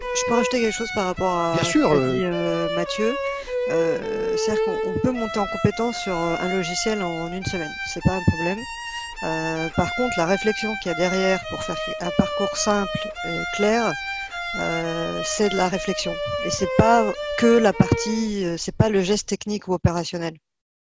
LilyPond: \new Staff \with { instrumentName = "violin" } { \time 4/4 \tempo 4 = 105 b'4 fis''4 e''2 | d''4 cis''4 b'4 a'4~ | a'4 e''4 f''2~ | f''4 g''4 a''4 ais''4 |
a''8. g''16 f''4 g''4 f''4 | dis''4 d''4 dis''4 f''4 | g''4 f''4 dis''4 f''8 dis''8 | d''4 c''4 d''4 ais'4 | }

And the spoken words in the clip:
peux rajouter quelque chose par rapport à Bien sûr, ce dit euh, Mathieu. Euh, C'est-à-dire qu'on peut monter en compétence sur un logiciel en une semaine. C'est pas un problème. Euh, par contre, la réflexion qu'il y a derrière pour faire un parcours simple, euh, clair, euh, c'est de la réflexion. Et c'est pas que la partie, c'est pas le geste technique ou opérationnel.